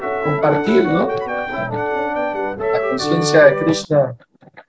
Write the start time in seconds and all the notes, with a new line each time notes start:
0.00 C#4 F#4 A4 E5
0.23 E4
0.41 D4 F#5
0.64 C#4 E4
0.84 B3 F#4 D5
1.05 A3 C#5 G5
1.19 B3 B5
1.27 D5 G5
1.50 C#4 E4 E5
1.68 D4 A4
1.75 F#5
1.94 C#4
2.13 B3 D5 G5
2.33 G3 B4 F#5
2.57 A3 A4 C#5 E5
2.81 G4
2.98 D3 F#4 A4 D5
3.40 G3 G4 B4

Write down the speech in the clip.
compartir ¿no? la conciencia de Krishna